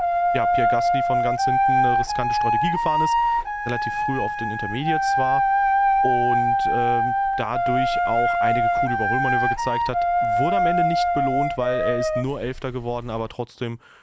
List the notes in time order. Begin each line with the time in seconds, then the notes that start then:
0.00 F5
1.36 G5
2.06 G#5
2.73 A#5
3.44 G#5
4.81 G5
7.51 F5
8.86 G5
9.56 A#5
9.92 F5
11.57 D#5